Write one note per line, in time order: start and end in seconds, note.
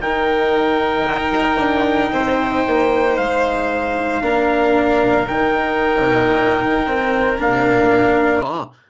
0.00 1.05 D#3
0.00 4.21 D#4
0.00 2.11 A#4
0.00 3.16 G5
1.11 1.57 D#4
1.57 2.10 D4
2.12 2.64 C4
2.12 4.22 C5
2.66 3.18 A#3
3.16 4.21 G#3
3.16 5.27 F5
4.21 5.27 A#3
4.21 5.26 D4
4.21 8.43 A#4
5.27 7.38 D#3
5.27 6.86 D#4
5.27 7.38 G5
6.86 7.37 C4
7.37 8.43 A#3
7.37 8.43 D4
7.37 8.43 F5